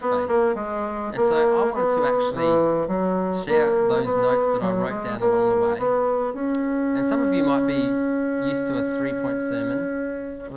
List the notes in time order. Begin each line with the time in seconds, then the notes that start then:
0.01 B3
0.27 A#3
0.55 G#3
1.16 A#3
1.74 B3
2.34 E3
2.87 F#3
3.48 A#3
4.04 B3
4.60 F#3
4.88 G#3
5.19 A#3
5.78 B3
6.33 C#4